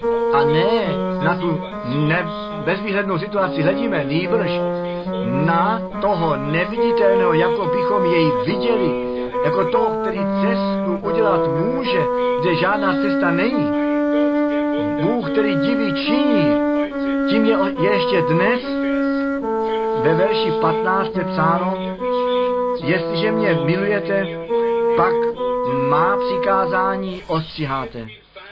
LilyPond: \new Staff \with { instrumentName = "bassoon" } { \time 4/4 \tempo 4 = 71 ais4 fis4 gis2 | cis4 f4 fis4 gis4 | ais4 b4 b,4 b8 a8 | g4 e4 b4 cis'4 |
d'2 cis'4 d'4 | cis'4 b4 cis'4 a4~ | a4 fis4 b4 e4~ | e4 ais4 b2 | }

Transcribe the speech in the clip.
a ne na tu ne, bezvýhlednou situaci hledíme, nýbrž na toho neviditelného, jako bychom jej viděli, jako to, který cestu udělat může, kde žádná cesta není. Bůh, který diví činí, tím je ještě dnes ve verši 15 je psáno, jestliže mě milujete, pak má přikázání ostřiháte.